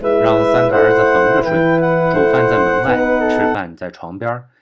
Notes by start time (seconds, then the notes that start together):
0.00 G#3 E4 B4 E5
0.71 A3 C5 F#5
1.42 E3 B4 G5
1.80 F#5
2.13 A3 C5
2.84 B3 D#4 B4
3.20 A4